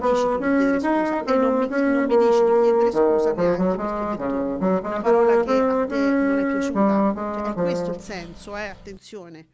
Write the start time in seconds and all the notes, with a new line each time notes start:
0.00 B3
0.39 C#4
0.82 D#4
1.26 C4
1.70 C#4
2.08 A#3
2.92 D#3
3.36 F3
3.57 F#3
3.77 G#3
4.17 C#3
4.60 F#3
4.82 G#3
5.03 A#3
5.46 C4
5.88 C#4
6.74 G3
7.14 G#3
7.55 F3